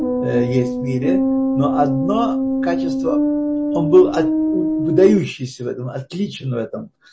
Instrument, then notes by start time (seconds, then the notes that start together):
tuba
0.00 B3
1.01 C4
3.07 D4
4.11 D#4